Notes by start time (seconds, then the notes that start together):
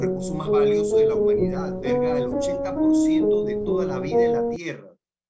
0.00 F#3
0.45 G#3
0.90 A3
1.13 G#3
1.39 F#3
1.85 B3
2.31 C#4
2.75 D#4
3.20 G#3
3.67 F#3
4.11 A#3